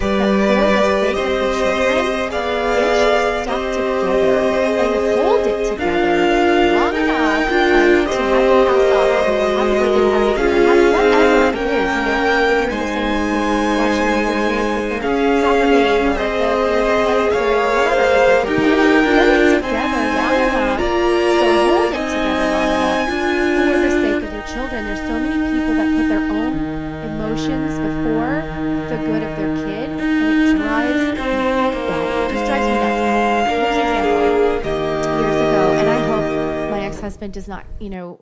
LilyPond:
<<
  \new Staff \with { instrumentName = "violin" } { \time 4/4 \tempo 4 = 52 d''4 dis''4 f''4 dis''4~ | dis''4 f''4 g''4 dis''4~ | dis''4 f''4 g''4 gis''4~ | gis''4 f''4 dis''4 f''4 |
g''4 gis''4 ais''4 gis''4~ | gis''4 g''2.~ | g''1 | f''2 dis''2 | }
  \new Staff \with { instrumentName = "violin" } { \time 4/4 b'4 c''4 d''4 c''4~ | c''4 ais'2 c''4~ | c''8 ais'8 gis'4 ais'4 c''4~ | c''4 gis'4 c''4 cis''8 c''8 |
ais'4 c''4 d''4 dis''4 | ais'1~ | ais'2. c''4~ | c''4 ais'8 gis'8 g'2 | }
  \new Staff \with { instrumentName = "viola" } { \time 4/4 g'2 gis'4 g'4 | gis'4 f'4 dis'8 f'8 g'4 | fis'4 f'8 dis'8 cis'4 dis'4~ | dis'4 cis'4 gis'2 |
g'8 f'8 dis'4 f'4 dis'4 | f'4 dis'2.~ | dis'1~ | dis'4 d'4 ais2 | }
  \new Staff \with { instrumentName = "cello" } { \time 4/4 g4 c'4 b4 c'4~ | c'4 d'4 dis'8 d'8 c'8 ais8 | gis4 cis'8 c'8 ais4 gis4~ | gis4 cis'4 c'4 ais4 |
dis'8 d'8 c'4 ais4 c'4 | d'4 dis'2 dis4~ | dis2 dis'8 d'8 c'8 ais8 | gis4 ais4 dis2 | }
>>